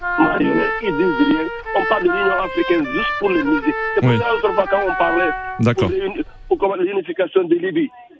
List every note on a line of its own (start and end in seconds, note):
0.00 0.40 F4
0.42 0.82 A4
0.82 1.63 A#4
1.64 2.05 A4
2.06 2.42 F4
2.42 2.82 C5
2.83 3.23 D5
3.24 3.44 C5
3.44 3.61 A#4
3.61 4.01 A4
4.04 4.43 A#4
4.43 4.63 A4
4.64 4.84 G4
4.84 5.65 F#4